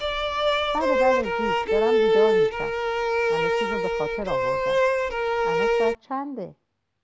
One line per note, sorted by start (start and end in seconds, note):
0.00 0.80 D5
0.80 1.23 C5
1.23 1.66 A#4
1.67 2.51 A4
2.51 4.22 A#4
4.25 5.10 C5
5.10 5.95 A#4